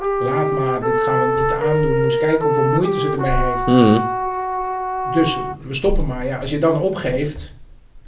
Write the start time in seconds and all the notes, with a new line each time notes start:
0.00 G4
0.81 A4
1.60 A#4
2.40 A4
2.82 G4
3.19 F#4